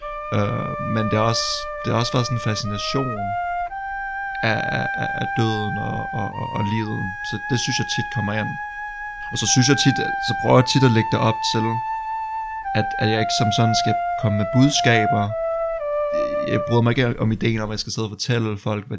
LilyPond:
\new Staff \with { instrumentName = "flute" } { \time 4/4 \tempo 4 = 114 d''1~ | d''4 dis''4 f''4 g''4~ | g''1 | ais''4 gis''2.~ |
gis''2 g''2 | a''1 | g''4 f''2 e''4 | f''4 e''4 d''2 | }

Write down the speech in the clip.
Uh, men det har også, det har også været sådan en fascination af, af, af døden og, og, og, og livet. Så det synes jeg tit kommer ind. Og så synes jeg tit, så prøver jeg tit at lægge det op til, at, at jeg ikke som sådan skal komme med budskaber. jeg bryder mig ikke om ideen om, at jeg skal sidde og fortælle folk, hvad